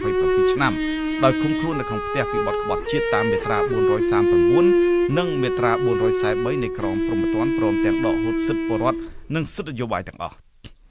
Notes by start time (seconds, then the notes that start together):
0.00 F#4
0.57 D#4
1.71 G#4
2.85 A#4
3.43 G#4
3.70 F#4
3.98 F4
5.09 F#4
6.81 E4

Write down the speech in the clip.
27ឆ្នាំ ដោយឃុំខ្លួននៅក្នុងផ្ទះពីបទក្បត់ជាតិតាមមាត្រា 439និងមាត្រា 443នៃក្រមព្រហ្មទណ្ឌព្រមទាំងដកហូតសិទ្ធិពលរដ្ឋ និងសិទ្ធិនយោបាយទាំងអស់